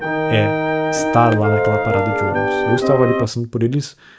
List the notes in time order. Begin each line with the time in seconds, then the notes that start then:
0.00 D#3 D#4 A#4 G5
0.96 D#4
1.40 A3 C5 F5
1.87 A#3 D4 A#4
2.09 G#4
2.31 B3 G4 G5
2.81 C4 D#5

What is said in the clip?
é estar lá naquela parada de ônibus. Eu estava ali passando por eles